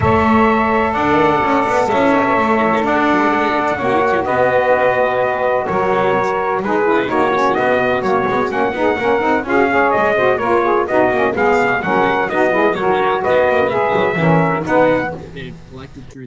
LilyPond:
<<
  \new Staff \with { instrumentName = "trumpet" } { \time 4/4 \tempo 4 = 127 e''2 fis''2 | e''2 fis''2~ | fis''4 dis''2. | cis''2 b'4 cis''4 |
dis''4 cis''4 fis''2 | f''4 dis''4 cis''4 dis''4 | f''4 fis''4 dis''4 cis''4 | dis''4 e''2 fis''4 | }
  \new Staff \with { instrumentName = "saxophone" } { \time 4/4 cis''2 d''2 | cis''2 d''2 | cis''4 b'2. | ais'2 gis'4 fis'4~ |
fis'2~ fis'8 gis'8 ais'4 | gis'8 cis''4 c''8 ais'8 gis'8 fis'4 | gis'4 ais'4 fis'8 gis'8 ais'4 | b'2 ais'4 b'4 | }
  \new Staff \with { instrumentName = "saxophone" } { \time 4/4 a'1~ | a'1 | fis'1~ | fis'2 dis'8 e'8 dis'8 cis'8 |
b4 ais8 b8 cis'8 dis'8 cis'8 dis'8 | f'16 fis'16 gis'4 fis'8 f'4 dis'8 cis'8 | b4 cis'4 dis'8 e'8 fis'4~ | fis'4 gis'4 cis'4 dis'4 | }
  \new Staff \with { instrumentName = "double bass" } { \time 4/4 a2 d'4 cis'8 b8 | cis'4 a4 d'2 | ais4 b2. | fis2 gis4 ais4 |
b4 fis8 gis8 ais8 b8 ais8 c'8 | cis'4 gis4 ais4 b8 ais8 | gis4 fis4 b4 fis4 | b8 ais8 gis8 fis8 e4 b4 | }
>>